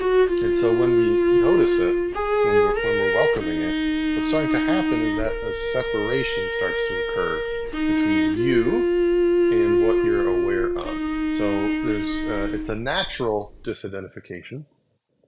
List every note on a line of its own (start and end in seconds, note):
0.00 0.27 F#4
0.27 2.13 F4
2.14 2.76 G#4
2.76 3.38 A#4
3.38 5.24 D#4
5.24 7.72 A#4
7.73 8.34 D#4
8.36 10.83 F4
10.84 12.70 D#4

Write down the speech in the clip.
And so when we notice it, when we're, when we're welcoming it, what's starting to happen is that a separation starts to occur between you and what you're aware of. So there's uh, it's a natural disidentification